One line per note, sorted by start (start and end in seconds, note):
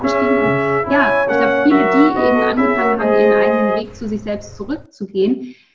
0.00 0.44 C#4
0.00 0.83 C#4
0.00 0.86 G#4
0.00 0.88 E5
0.44 0.86 C#3
0.83 1.28 C#4
0.83 1.26 E4
0.83 1.70 C#5
0.83 1.28 G#5
1.28 1.70 A#3
1.28 1.69 C#4
1.28 1.70 F#5
1.69 2.13 F#3
1.69 2.55 F#4
1.69 2.13 A#4
1.69 2.12 E5
2.15 2.57 B3
2.15 2.34 B4
2.15 2.56 D#5
2.34 2.56 A4
2.56 2.99 C#4
2.56 2.77 E4
2.56 2.79 G#4
2.56 2.98 E5
2.77 2.98 F#4
2.77 3.00 A#4
2.98 3.85 G#3
2.98 3.84 G#4
2.98 3.85 C5
2.98 3.86 D#5